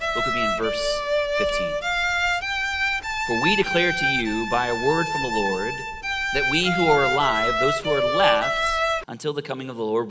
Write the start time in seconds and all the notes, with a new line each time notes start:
0.00 E5
0.63 D5
1.81 F5
2.41 G5
3.03 A5
3.64 G5
4.25 A5
6.02 G5
6.64 F5
7.19 E5
7.84 D5
8.41 E5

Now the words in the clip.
Look at me in verse 15. For we declare to you by a word from the Lord that we who are alive, those who are left until the coming of the Lord,